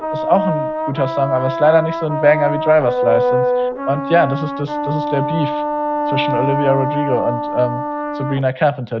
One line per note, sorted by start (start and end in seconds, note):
0.00 0.94 D#4
0.94 2.07 E4
2.07 2.77 D#4
2.83 3.75 B3
3.75 4.65 C#4
4.65 8.40 D4